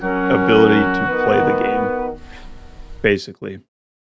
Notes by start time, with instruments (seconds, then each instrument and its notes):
0.00 bassoon F#3, clarinet C#4, oboe F#4, flute A#4
1.06 bassoon D#3, clarinet B3, flute B4